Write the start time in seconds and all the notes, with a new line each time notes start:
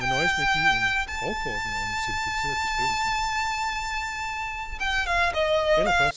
0.00 G5
1.07 A5
4.79 G5
5.06 F5
5.33 D#5
5.86 F5